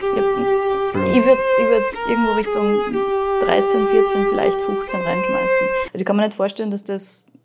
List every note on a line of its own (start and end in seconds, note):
0.00 0.94 G4
0.94 1.92 C5
1.94 2.43 A#4
2.45 2.92 G#4
2.92 4.88 G4
4.88 5.86 C5